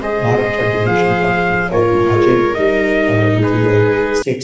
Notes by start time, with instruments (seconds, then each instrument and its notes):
0.00 tuba G#3, viola G#4 C5, trumpet D#5
0.85 tuba F3, trumpet F5
1.70 tuba A#3, viola F4 A#4, trumpet C#5
2.12 tuba G#3
2.54 tuba G3, viola D#4, trumpet D#5
3.36 tuba G#3
3.42 viola G#4, trumpet B4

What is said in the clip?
Maharashtra Generation Company or Mahagenco, which is a state